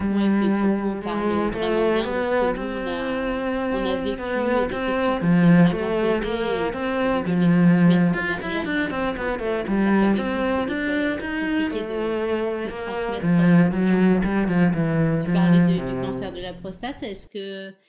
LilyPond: \new Staff \with { instrumentName = "cello" } { \time 4/4 \tempo 4 = 118 g2 gis4 a4 | b4 c'2.~ | c'16 b4 c'4 f4 a8.~ | a16 ais4 c'4 f4.~ f16 |
f'8 e'8 d'8 c'8 b8 a8 g4 | c'4 d'4 dis'4 a4~ | a4 ais4 f4 fis4 | g8 f8 e4 f4 c4 | }